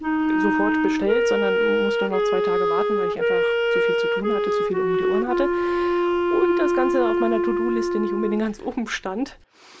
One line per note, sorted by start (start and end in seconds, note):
0.00 1.05 D#4
1.05 2.10 A#4
2.10 3.15 G#4
3.17 4.21 A#4
4.21 4.71 G#4
4.71 5.23 F#4
5.26 8.42 F4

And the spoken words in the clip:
sofort bestellt, sondern musste noch zwei Tage warten, weil ich einfach zu viel zu tun hatte, zu viel um die Ohren hatte. Und das Ganze auf meiner To-Do-Liste nicht unbedingt ganz oben stand